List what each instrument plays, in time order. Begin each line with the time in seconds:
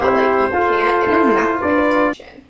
0.00 tuba C4, trombone E4, horn G4, trumpet C5
0.52 tuba F4, trombone F4, horn A4
1.07 tuba E4
1.59 tuba D4, horn B4, trumpet D5